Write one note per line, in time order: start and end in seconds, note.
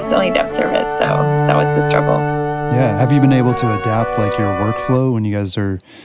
0.00 0.50 A3
0.00 0.50 C#4
0.00 3.48 A4
0.00 0.50 E5
0.50 3.47 D4
0.50 1.01 D4
0.50 3.97 F#5
1.03 3.48 D3
3.48 3.95 A#3
3.48 4.97 F#4
3.48 3.97 C#5
3.95 4.94 B3
3.95 4.96 B4
3.95 4.96 D5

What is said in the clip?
still need to have service. So it's always the struggle. Yeah. Have you been able to adapt like your workflow when you guys are